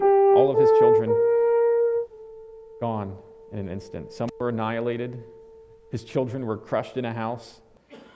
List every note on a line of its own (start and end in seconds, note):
0.00 0.52 G4
0.53 1.05 A4
1.06 2.09 A#4
2.09 7.77 A4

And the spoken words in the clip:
all of his children gone in an instant. Some were annihilated, his children were crushed in a house.